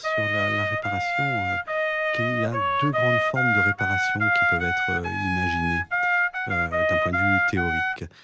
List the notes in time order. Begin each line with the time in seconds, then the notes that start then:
0.03 D#5
0.82 F5
1.66 D#5
2.52 C#5
2.93 D#5
3.35 F5
3.78 F#5
4.19 F5
4.59 F#5
5.03 G#5
5.90 F5
6.33 F#5
6.49 F5
6.71 D#5
7.12 F5
7.55 F#5